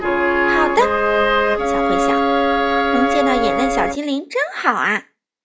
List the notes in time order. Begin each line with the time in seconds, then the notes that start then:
0.00 C#3 F4 G#4 C#5
0.77 G#3 G#4 C5 D#5
1.57 C#4 C#5 F5
3.18 C#3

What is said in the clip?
好的，小慧想，能见到眼泪小精灵真好啊！